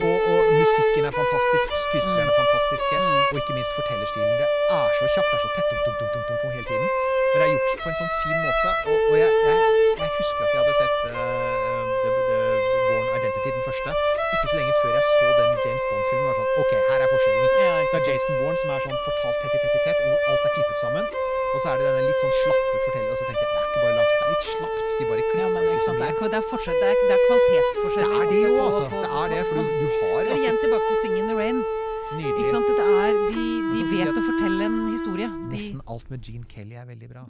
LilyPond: \new Staff \with { instrumentName = "violin" } { \time 4/4 \tempo 4 = 54 a'4 b'8 d''4 cis''8 d''4~ | d''2 c''4 e''4 | a'4 d''4 c''2~ | c''8 d''16 e''16 d''4 c''2~ |
c''4 d''2 c''4~ | c''4 d''4 a'2 | b'4 gis'4 a'2~ | a'4 gis'4 e'2 | }